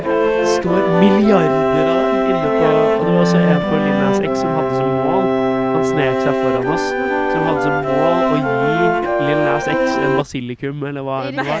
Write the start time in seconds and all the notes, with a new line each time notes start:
0.00 A3 E4 A4 C5
0.33 F4
0.62 B3 E4 G4 D5
0.90 D4
1.22 C4 E5
2.41 A3 A4
3.01 F3 D5
3.60 G3 B3 G4
4.21 C3 C4 E5
6.02 C4
6.61 B3 D4 G5
6.96 C4
7.07 D4
7.54 F5
7.82 C4 E5
8.41 A3 A4 F5
8.70 F4
9.03 A#3 D5 G5
9.61 C4 E4 C5
9.92 G4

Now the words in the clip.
Ja. Det står milliarder av dem inne Milliarder. på Og det var også en på Lil Nas X som hadde som mål Han snek seg foran oss. Som hadde som mål å gi Lil Nas X Ja. en basilikum, eller hva Det det var.